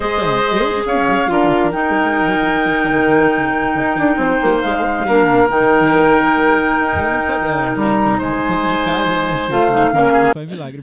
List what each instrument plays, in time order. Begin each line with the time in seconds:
0.00 bassoon G#3, clarinet G#4, oboe C5, flute D#5
0.85 bassoon C#4, oboe C#5, flute F5
1.27 bassoon D4, clarinet F4, oboe A#4
1.71 clarinet D#4, bassoon D#4, flute G5
2.90 bassoon D#3
3.74 bassoon D#4
3.98 bassoon D4
4.16 bassoon C4, oboe C5
4.41 bassoon A#3
4.61 bassoon G#3, flute F5
5.07 bassoon A#3, clarinet D4, oboe A#4
5.48 bassoon D#3, clarinet D#4, flute G5
6.78 bassoon D#4
7.76 bassoon G3, flute A#5
8.18 bassoon G#3, oboe C5, flute G#5
9.49 bassoon A3, clarinet F4, flute F5
9.71 clarinet D#4
9.91 bassoon A#3, clarinet C#4, oboe A#4
10.12 oboe G#4